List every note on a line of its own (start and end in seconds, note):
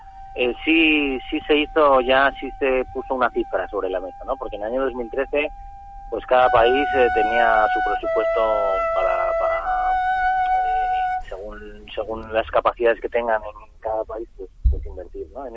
0.00 6.38 G5
6.38 7.98 F#5
8.02 9.62 E5
9.63 11.23 F#5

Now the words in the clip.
eh, sí sí se hizo ya sí se puso una cifra sobre la mesa no porque en el año 2013 pues cada país eh, tenía su presupuesto para para eh, según según las capacidades que tengan en cada país pues, pues invertir no en